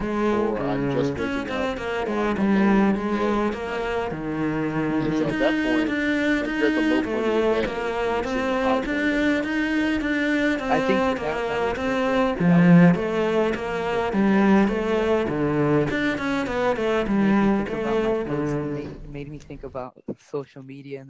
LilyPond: \new Staff \with { instrumentName = "cello" } { \time 4/4 \tempo 4 = 102 gis4 cis4 cis'8 c'8 ais8 gis8 | g4 gis4 ais4 dis4~ | dis4 dis'4 d'4 dis'4 | a4 ais4 c'4 d'4 |
dis'4 d'4 c'4 ais4 | c'4 f4 a4 ais4 | g4 a4 d4 d'8 cis'8 | b8 a8 g4 a4 d4 | }